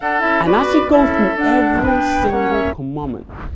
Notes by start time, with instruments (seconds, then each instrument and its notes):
0.00 bassoon D4, clarinet D4, oboe A4, flute F#5
0.20 bassoon C#4, clarinet E4, flute E5
0.44 bassoon B3, clarinet F#4, oboe B4, flute D5
0.89 bassoon C#4, clarinet E4, oboe A4, flute E5
1.36 bassoon D4, clarinet D4, flute F#5
1.82 bassoon B3, oboe B4, flute G5
2.27 bassoon A#3, clarinet C#4, oboe C#5, flute F#5
2.52 flute E5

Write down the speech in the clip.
And as you go through every single commandment,